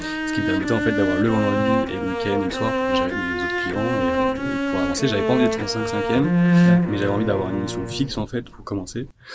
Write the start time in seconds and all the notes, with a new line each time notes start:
0.00 D#4
0.63 D4
1.28 C4
1.87 A#3
2.52 C4
3.09 F4
3.74 C4
4.36 C#4
4.97 A3
5.61 A#3
6.22 F3
6.85 A#2